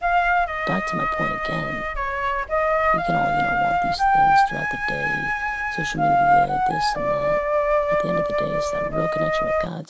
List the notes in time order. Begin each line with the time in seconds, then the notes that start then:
0.01 F5
0.46 D#5
1.95 C#5
2.48 D#5
2.97 F5
3.98 G5
4.46 G#5
5.96 F5
6.46 F#5
6.70 G#5
6.94 D5
8.90 D#5